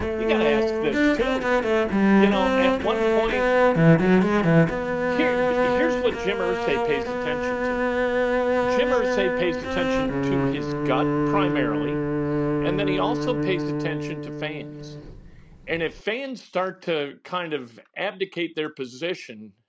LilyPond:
\new Staff \with { instrumentName = "cello" } { \time 4/4 \tempo 4 = 128 a2 d'8 c'8 b8 a8 | g4 c'4 a4 b4 | e8 fis8 gis8 e8 b2~ | b4 ais2 b4~ |
b1~ | b8 c'4 cis4 d4.~ | d1~ | d1 | }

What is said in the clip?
you got to ask this too. You know, at one point, here here's what Jim Irsay pays attention to. Jim Irsay pays attention to his gut primarily, and then he also pays attention to fans. And if fans start to kind of abdicate their position